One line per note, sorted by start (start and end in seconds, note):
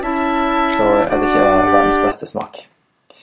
0.00 1.05 C#4
0.00 1.07 E4
0.00 1.07 E5
0.00 1.07 A5
1.07 2.12 D4
1.07 1.61 F#4
1.07 2.12 D5
1.07 2.12 F#5
1.62 2.12 G4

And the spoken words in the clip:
så er det ikke verdens beste smak.